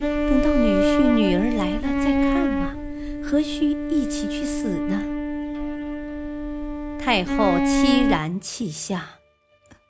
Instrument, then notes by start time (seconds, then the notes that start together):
viola
0.00 D4
1.82 C#4
2.73 D4
7.26 C#4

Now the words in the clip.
等到女婿女儿来了再看嘛。”何须一起去死呢？太后凄然泣下